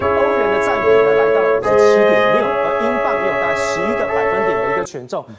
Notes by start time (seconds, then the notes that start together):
0.00 C#4 E4 G#4 C#5
0.80 A3 C#5
1.62 G#3 G#4 C5 D#5
2.41 C#4 C#5 E5
4.08 A4